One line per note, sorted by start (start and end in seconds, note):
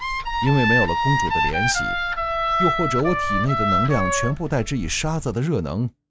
0.00 0.22 C6
0.25 0.46 A#5
0.46 0.87 A5
0.87 1.29 A#5
1.29 1.51 A5
1.53 1.74 G5
1.74 2.16 F5
2.16 3.02 E5
3.04 3.47 D5
3.47 3.88 E5
3.88 4.32 C#5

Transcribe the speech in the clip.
因为没有了公主的联系，又或者我体内的能量全部代之以沙子的热能，